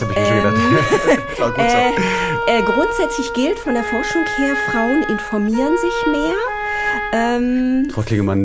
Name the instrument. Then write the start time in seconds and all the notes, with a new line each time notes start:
oboe
0.00 C#5
1.36 B4
1.81 A#4
3.65 G#4
5.52 A#4
6.45 G#4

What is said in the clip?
habe ich mir ähm, schon gedacht. Ähm, äh, äh, grundsätzlich gilt von der Forschung her, Frauen informieren sich mehr. Ähm, Frau Klingemann